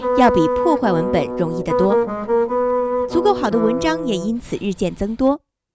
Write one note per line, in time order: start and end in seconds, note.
0.00 0.80 B3
0.80 1.63 B2
1.67 1.87 B3
1.88 2.06 A#3
2.06 2.26 G#3
2.26 2.47 A#3
2.47 3.08 B3
3.08 3.49 B2
3.49 4.31 E3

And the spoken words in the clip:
要比破坏文本容易得多。足够好的文章也因此日渐增多，